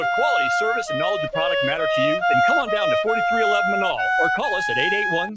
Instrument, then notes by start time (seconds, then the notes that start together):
clarinet
0.00 F5
0.86 D#5
1.32 C#5
1.76 D#5
2.20 F5
2.65 D#5
3.06 F5
3.96 F#5
4.41 G#5